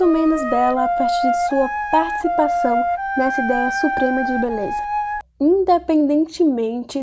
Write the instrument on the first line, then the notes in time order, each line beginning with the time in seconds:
flute
0.00 D#5
0.75 F5
1.48 G#5
2.22 F5
2.96 G5
4.47 G#5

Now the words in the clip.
ou menos belas a partir de sua participação nessa ideia suprema de beleza, independentemente